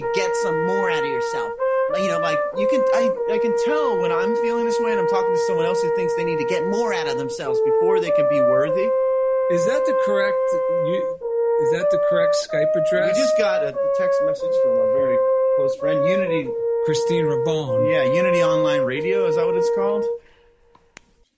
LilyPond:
\new Staff \with { instrumentName = "horn" } { \time 4/4 \tempo 4 = 95 ais'2~ ais'8 c''8 d''4 | c''4 ais'2.~ | ais'2.~ ais'8. a'16~ | a'8. d''4 c''2~ c''16~ |
c''4.~ c''16 ais'4 d''4 dis''16~ | dis''4.~ dis''16 cis''4 c''4~ c''16~ | c''4 cis''8. b'16 ais'2 | c''2 ais'2 | }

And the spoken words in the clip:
get some more out of yourself? You know, like you can, I, I can tell when I'm feeling this way and I'm talking to someone else who thinks they need to get more out of themselves before they can be worthy. Is that the correct? You is that the correct Skype address? We just got a text message from a very close friend, Unity. Christine Rabone. Yeah, Unity Online Radio. Is that what it's called?